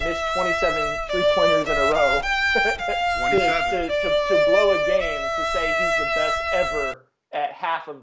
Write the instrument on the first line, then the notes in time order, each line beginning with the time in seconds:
violin
0.00 E5
1.08 D5
1.66 E5
1.94 F5
2.22 G5
2.78 F5
3.88 D5
4.99 E5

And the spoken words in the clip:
missed 27 three pointers in a row. to- 27. to, to, to blow a game to say he's the best ever at half of